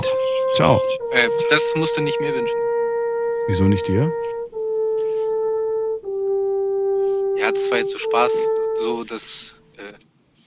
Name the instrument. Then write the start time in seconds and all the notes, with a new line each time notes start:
horn
0.00 C5
1.00 A#4
4.52 A4
6.03 G4
8.00 A4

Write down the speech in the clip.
Date. Ciao. Äh, das musst du nicht mir wünschen. Wieso nicht dir? Ja, das war jetzt so Spaß, so dass, äh,